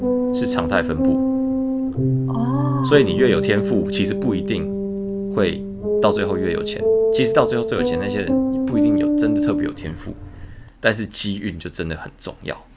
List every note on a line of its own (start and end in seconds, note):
0.00 0.96 B3
0.96 1.93 C4
1.96 2.92 C3
2.92 5.81 G3
5.81 6.78 G#3
6.79 7.76 A3
7.77 8.26 B3
8.27 8.72 C4
8.72 9.69 D4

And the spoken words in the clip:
是常态分布。哦，所以你越有天赋，其实不一定会到最后越有钱。其实到最后最有钱那些人不一定有真的特别有天赋，但是机运就真的很重要。